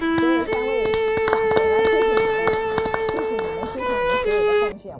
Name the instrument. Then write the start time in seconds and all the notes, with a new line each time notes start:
violin
0.00 E4
0.46 A4
3.78 B4
4.24 G#4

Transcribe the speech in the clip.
所有三位掌声，来谢谢你们，谢谢你们，谢谢你们所有的奉献。